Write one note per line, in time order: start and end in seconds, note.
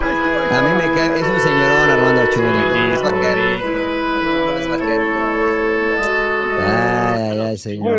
0.00 1.81 E3
0.00 1.19 E4
0.00 1.20 G#4
0.00 4.78 B4
1.20 3.60 F#4
1.20 2.38 A4
1.82 2.40 D#3
2.38 3.00 E3
2.38 2.98 G#4
3.01 3.61 F#3
3.01 3.57 A4
3.57 4.20 G#3
3.57 6.01 E4
3.57 4.77 B4
4.20 4.80 E3
4.79 5.98 A3
4.79 7.18 A4
4.79 5.96 C#5
5.96 6.58 G#3
5.96 7.18 F#4
5.96 7.17 D#5
6.60 7.18 F#3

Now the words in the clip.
o A mí me cae, es un señorón Armando Archundia. Sí, ¿Cómo no les va a caer bien, ¿Cómo no les va a caer bien? Ay, ay, ay, Muy señor.